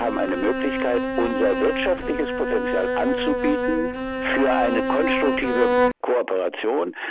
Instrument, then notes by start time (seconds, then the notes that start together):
cello
0.00 C4
2.01 B3
3.94 C4
5.43 B3